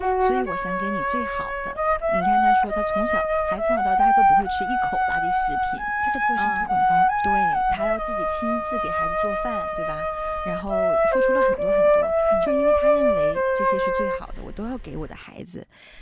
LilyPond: \new Staff \with { instrumentName = "flute" } { \time 4/4 \tempo 4 = 135 fis'4 cis''2. | dis''8 e''8 fis''4 dis''2 | e''8 fis''8 g''4 fis''2~ | fis''4 gis''2 fis''4 |
gis''4 fis''8 e''8 dis''2~ | dis''1 | e''4 c''4 d''4 e''4 | d''2 c''2 | }